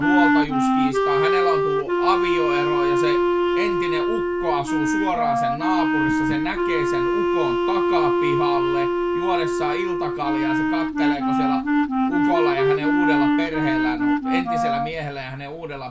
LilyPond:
\new Staff \with { instrumentName = "clarinet" } { \time 4/4 \tempo 4 = 129 d'4 c'4 g'2 | f'1~ | f'2 dis'4 ais4 | dis'2 f'2~ |
f'1~ | f'2 dis'4. d'8 | c'4 d'8 c'8 d'8 f'8 g'8 d'8~ | d'4 dis'4 d'8 c'8 ais4 | }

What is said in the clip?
huoltajuuskiistaan, hänellä on tullut avioero, ja se entinen ukko asuu suoraan sen naapurissa, se näkee sen ukon takapihalle, juodessaan iltakaljaa, se kattelee, kun siellä ukolla ja hänen uudella perheellään, no, entisellä miehellä ja hänen uudella